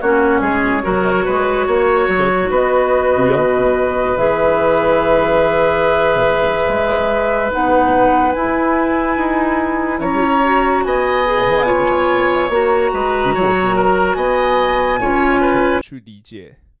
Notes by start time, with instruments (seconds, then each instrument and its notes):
0.00 bassoon A#3, clarinet C#4, oboe F#4, flute C#5
0.40 bassoon G#3, oboe G#4
0.83 bassoon F#3, clarinet F#4, oboe A#4
1.24 bassoon G#3, oboe B4
1.66 bassoon A#3, oboe C#5
2.08 bassoon F#3
2.49 bassoon B3, oboe B4, flute D#5
3.34 bassoon B2
4.16 bassoon E3, clarinet G#4, flute E5
6.68 bassoon G#3
7.51 bassoon B3, clarinet D#4, flute F#5
8.32 bassoon E4, clarinet E4, flute G#5
9.16 bassoon D#4
9.99 bassoon C#4, oboe C#5, flute A#5
10.43 clarinet F#4
10.84 bassoon B3, oboe D#5, flute G#5
11.25 clarinet G#4
11.65 clarinet F4, oboe C#5
12.49 bassoon A#3, clarinet F#4, flute A#5
12.93 bassoon G#3, oboe B4
13.34 bassoon F#3, oboe C#5
13.75 oboe A#4
14.13 bassoon B3, oboe D#5, flute G#5
15.00 bassoon C#4, clarinet F4, oboe C#5
15.41 oboe B4